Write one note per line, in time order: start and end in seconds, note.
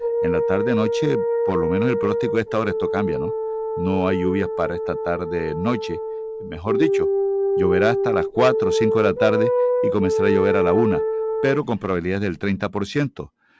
0.00 2.46 A#4
2.46 6.63 A4
6.66 8.32 G4
8.34 9.16 A4
9.16 9.98 B4
9.98 11.64 A4